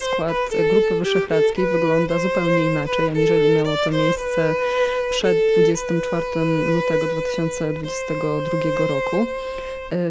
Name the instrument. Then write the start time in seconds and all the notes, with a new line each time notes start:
violin
0.00 C5
0.28 B4
0.50 A4
1.03 G4
1.29 A4
1.56 B4
2.08 C5
2.85 B4
3.14 A4
3.65 D5
3.91 C5
4.17 B4
5.22 A4
5.74 B4
7.83 C5